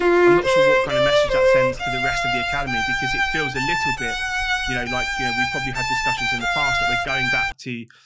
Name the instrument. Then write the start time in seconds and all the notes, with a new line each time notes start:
violin
0.00 F4
0.42 C5
0.89 D5
1.28 C5
1.79 F5
2.66 G5
3.54 A5
3.97 F#5
4.85 G5
5.74 A5
6.17 G5
6.40 F5
7.07 G5